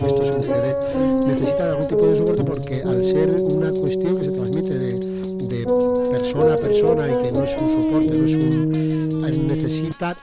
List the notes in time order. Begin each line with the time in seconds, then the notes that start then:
0.00 C#3
0.47 C#4
0.93 C4
1.43 C#4
1.90 G#3
2.38 C#3
2.82 F#3
5.65 B3
6.38 A#3
6.63 G#3
6.84 A#3
7.08 B3
7.34 C#4
7.56 D#4
8.03 D#3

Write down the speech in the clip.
que esto es un CD, necesita de algún tipo de soporte porque al ser una cuestión que se transmite de, de persona a persona y que no es un soporte, no es un necesita